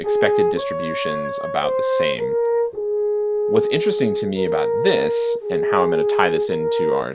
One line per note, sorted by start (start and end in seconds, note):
0.03 0.56 G#4
0.56 1.61 C#5
1.61 2.15 C5
2.18 2.72 A#4
2.73 4.34 G#4
4.34 5.41 A#4
5.41 6.48 G#4
6.48 7.02 A#4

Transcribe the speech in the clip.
expected distribution's about the same. What's interesting to me about this and how I'm going to tie this into our